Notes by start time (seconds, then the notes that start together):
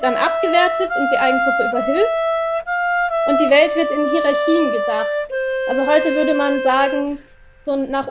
0.00 E5
0.88 F5
1.73 E5
2.66 F5
3.09 E5
3.50 D5
5.29 C5